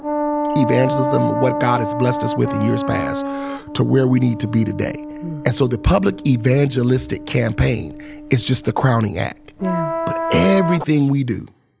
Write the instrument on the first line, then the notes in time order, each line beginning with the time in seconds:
trombone
0.00 D4
2.40 C#4
3.60 D4
9.59 E4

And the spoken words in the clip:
evangelism, what God has blessed us with in years past, to where we need to be today. Hmm. And so the public evangelistic campaign is just the crowning act. Yeah. But everything we do